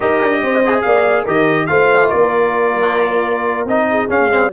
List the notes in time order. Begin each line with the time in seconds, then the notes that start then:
0.00 D#4 G4 A#4 D#5
0.22 D4
0.42 C4 C5
0.65 G#4
0.81 A#3 D5 F5
1.23 D#3 G4 A#4 D#5
1.66 A3 F4 C5 F5
2.09 A#3 A#4 D5
3.65 C4 D#4 D#5
3.90 G#4
4.08 C#4 F5
4.30 C4